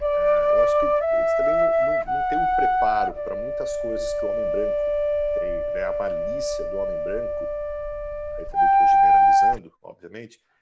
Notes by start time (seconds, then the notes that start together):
0.00 D5
1.00 E5
2.05 F#5
3.08 D5
8.52 G5